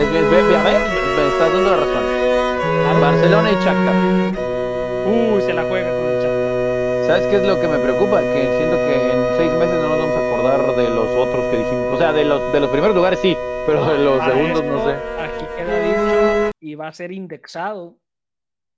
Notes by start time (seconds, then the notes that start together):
0.00 G#3 G#4 B4 E5
0.85 A#3 F#4 C#5
1.74 B3 D#5
2.17 B4
2.58 E3 G#4 C#5
3.46 F#3 F#4 A#4
4.33 B2 B4 D#5
13.93 B3
14.77 A#3
15.65 G#3 G#4 E5